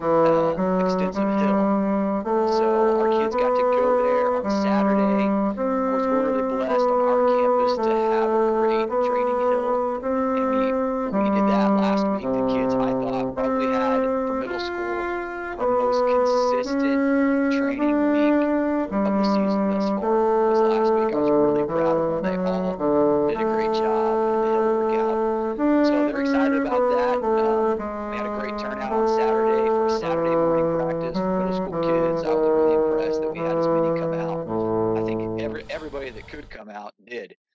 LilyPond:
\new Staff \with { instrumentName = "bassoon" } { \time 4/4 \tempo 4 = 54 e8 fis8 g4 a4 b4 | g4 c'4 b4 a4 | b4 c'4 g4 c4 | c'4 f'4 b4 cis'4 |
d'4 g4 a4 d8 e8 | fis8 d8 a2 d'8 cis'8 | b8 a8 gis4 a4 e4 | fis8 e8 dis4 e4 a,4 | }